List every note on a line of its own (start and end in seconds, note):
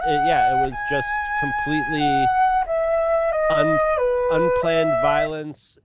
0.00 0.66 F#5
0.71 1.98 G#5
1.98 2.64 F#5
2.66 3.31 E5
3.31 3.97 D#5
3.97 4.62 B4
4.62 5.28 E5